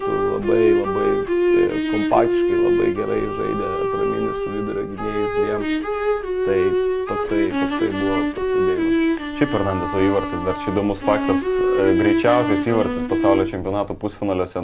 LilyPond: \new Staff \with { instrumentName = "viola" } { \time 4/4 \tempo 4 = 142 g'4 f'4 g'4 f'4 | dis'4 f'2 g'4~ | g'2.~ g'8. gis'16~ | gis'4~ gis'16 dis'8 gis'4 fis'4~ fis'16~ |
fis'8. gis'8 e'8 cis'8 d'16 e'16 d'4 fis'16~ | fis'8. e'4 d'2~ d'16~ | d'2 cis'4 fis'4 | e'4 d'4 b4 e'4 | }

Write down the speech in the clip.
tu labai labai e, kompaktiškai, labai gerai žaidė atraminis su vidurio gynėjais dviem. Tai toksai, toksai buvo pastebėjimas. Šiaip Fernandeso įvartis, dar čia įdomus faktas, e, greičiausias įvartis pasaulio čempionato pusfinaliuose